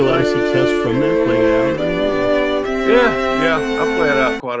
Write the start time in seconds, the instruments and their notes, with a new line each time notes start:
0.00 cello D4, viola F4, horn A4, violin D5
0.87 cello A3, viola E4, violin C5
1.75 cello B3, viola D4, horn G4, violin D5
2.64 viola C4, cello C4, violin E5
3.52 cello A3, horn A4, violin F#5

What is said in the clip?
Well, a lot of thank you. success from that playing it out or anything, or Yeah, yeah, I play it out quite